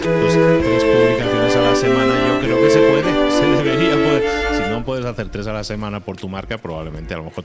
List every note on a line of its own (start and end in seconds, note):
0.00 0.61 E3
0.00 1.20 E4
0.00 0.60 G#4
0.00 0.60 B4
0.60 1.21 A3
0.60 1.22 A4
0.60 1.20 C5
1.22 1.80 B3
1.22 1.82 D4
1.22 2.42 G4
1.22 1.82 D5
1.80 2.40 C4
1.80 2.12 C4
1.80 2.43 E5
2.12 2.42 D4
2.43 3.02 A3
2.43 3.01 E4
2.43 3.01 A4
2.43 3.03 C5
3.01 3.63 B3
3.01 3.61 D4
3.01 3.31 G4
3.01 3.63 D5
3.34 3.62 F4
3.62 4.21 C#4
3.62 4.22 E4
3.62 4.83 A4
3.62 4.21 E5
4.21 4.81 D4
4.21 4.82 D4
4.21 4.81 F5